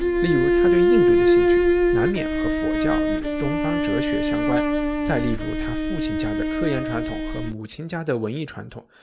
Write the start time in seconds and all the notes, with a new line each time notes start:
0.00 F4
2.15 D#4
3.22 D4
5.38 D#4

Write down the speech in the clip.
例如，他对印度的兴趣难免和佛教与东方哲学相关。再例如，他父亲家的科研传统和母亲家的文艺传统，